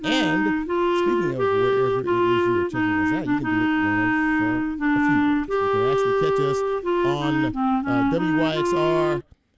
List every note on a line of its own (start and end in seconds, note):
0.00 0.65 D#4
0.65 1.34 F4
1.36 2.03 G4
2.03 2.70 F4
2.70 3.21 D#4
3.23 3.40 D4
3.41 4.77 D#4
4.77 5.45 D4
5.47 6.82 G4
6.82 7.17 F4
7.17 7.51 D#4
7.51 7.82 C4
7.82 8.15 C#4
8.15 8.49 D#4
8.52 9.20 F4